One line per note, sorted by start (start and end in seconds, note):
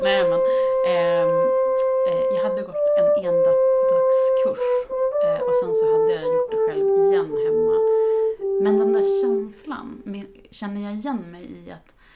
0.00 2.70 C5
2.72 3.23 D5
3.23 4.57 C5
4.57 4.84 B4
4.88 5.12 C5
5.12 5.39 D5
5.39 5.64 B4
5.64 6.18 A4
6.21 6.48 B4
6.48 6.72 A4
6.72 7.26 G4
7.29 8.37 A4
8.39 9.47 G4